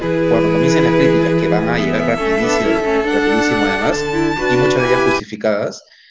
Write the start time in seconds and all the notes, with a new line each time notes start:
0.00 E3 E4 G#4 B4
1.73 B3 E5
2.15 A3 C#4 A4
2.39 B3 D4
2.61 C#4 E4
2.83 A3 C#4
3.04 D4 F#5
3.91 D3 A5
4.12 E4
4.36 D4 F#4 B4
4.76 E4 G4 G#5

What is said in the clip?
cuando comiencen las críticas que van a llegar rapidísimo, rapidísimo además, y muchas de ellas justificadas,